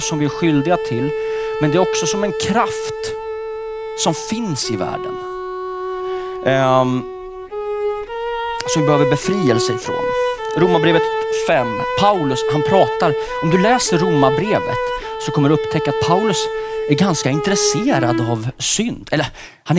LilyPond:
\new Staff \with { instrumentName = "violin" } { \time 4/4 \tempo 4 = 104 a'1~ | a'1 | fis'1~ | fis'4 gis'4 ais'4 b'4 |
fis'4 b'4 a'2 | b'4 a'2 b'4 | a'4 b'4 a'2~ | a'2 gis'4 e'4 | }